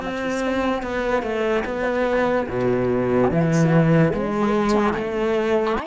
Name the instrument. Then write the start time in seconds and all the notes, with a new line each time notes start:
cello
0.00 C4
0.82 B3
1.22 A3
1.64 B3
2.48 B2
3.30 E3
4.13 G#3
4.93 A3